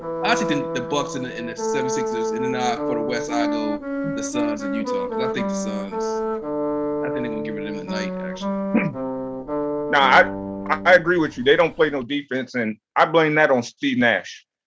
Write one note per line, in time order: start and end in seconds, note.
0.00 1.56 E3
1.56 2.74 A3
2.74 3.27 D3
3.27 3.79 D4
3.79 4.32 C#4
4.32 4.58 D4
4.58 4.83 C#4
4.83 5.08 B3
5.08 5.34 A3
5.35 5.88 G3
5.89 6.40 A3
6.40 7.85 D3
7.86 8.38 F#3
8.39 8.91 G3
8.91 9.44 C3
9.46 9.98 D3
9.98 11.03 G2